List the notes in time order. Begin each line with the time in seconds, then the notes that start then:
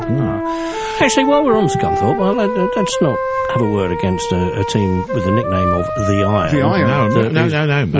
0.00 E4
0.72 A4
1.46 G4
2.18 B4
2.91 C5
3.62 A#4
5.08 C5
5.42 D5
5.77 D#5
6.54 C5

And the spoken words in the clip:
Hmm. Uh, Actually, while we're on Scunthorpe, well, let- let- let's not have a word against a, a team with the nickname of the Iron. The Iron. No, That no, is no, no.